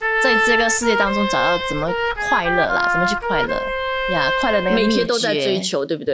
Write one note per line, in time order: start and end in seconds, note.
0.00 0.81 A4
0.81 1.05 A#4
1.05 1.86 C5
1.87 2.14 A#4
2.16 2.42 G#4
2.44 2.67 G4
2.67 3.20 F4
3.21 3.47 A#4
3.47 5.07 C5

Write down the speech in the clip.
在这个世界当中找到怎么快乐啦，怎么去快乐。呀，快乐那个每天都在追求，对不对？